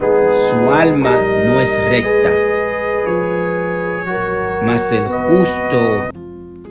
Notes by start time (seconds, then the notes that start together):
0.00 G#3 B3 D#4 G#4
1.00 G3 D#4 A#4 D#5
2.02 G#3 G#4 B4
3.06 F3 C#5
4.05 F#3 F#4 A#4
5.07 B3 B4 D#5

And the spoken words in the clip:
su alma no es recta mas el justo